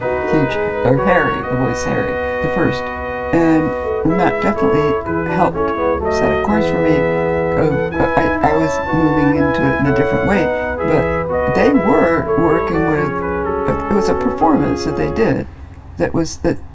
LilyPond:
<<
  \new Staff \with { instrumentName = "trumpet" } { \time 4/4 \tempo 4 = 125 b'2 cis''4 dis''4~ | dis''1~ | dis''8 e''4 cis''4 b'4 cis''8~ | cis''8 dis''4 e''2~ e''8 |
fis''8 gis''4 a''2 gis''8~ | gis''8 fis''2 e''4 dis''8~ | dis''8 e''4 cis''4 d''8 cis''8 b'8 | a'2 gis'2 | }
  \new Staff \with { instrumentName = "horn" } { \time 4/4 fis'4 gis'8 b'4 ais'8 b'4~ | b'1~ | b'4. a'4 gis'8 fis'8 e'8~ | e'8 fis'4 gis'2~ gis'8 |
a'8 b'4 cis''4 b'4.~ | b'8 cis''4 b'2~ b'8~ | b'4. a'4. gis'4~ | gis'4 fis'4 f'2 | }
  \new Staff \with { instrumentName = "trombone" } { \time 4/4 dis'2 fis'2~ | fis'1~ | fis'8 e'2~ e'8 d'8 cis'8 | b8 a4 b2~ b8~ |
b8 e'2 fis'4 e'8~ | e'4. dis'4 gis'4 fis'8~ | fis'8 e'2 fis'8 cis'4~ | cis'1 | }
  \new Staff \with { instrumentName = "tuba" } { \time 4/4 b8 ais8 gis4 fis4 b4~ | b1 | a8 gis4 a4 e4 a8 | gis8 fis4 e2~ e8~ |
e8 e'8 dis'8 cis'4 dis'4 e'8~ | e'8 a4 b4 e4 b8 | a8 gis8 e8 a8 g8 fis8 f4 | fis8 gis8 a8 b8 cis'2 | }
>>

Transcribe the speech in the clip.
huge or Harry, the voice Harry, the first, and Matt definitely helped set a course for me. Of uh, I I was moving into it in a different way, but they were working with. It was a performance that they did, that was that